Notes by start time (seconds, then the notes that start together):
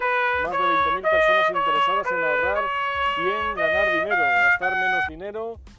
0.00 B4
0.51 C#5
1.03 D#5
1.53 C#5
2.04 B4
2.54 C#5
3.55 D#5
4.09 F5
4.61 F#5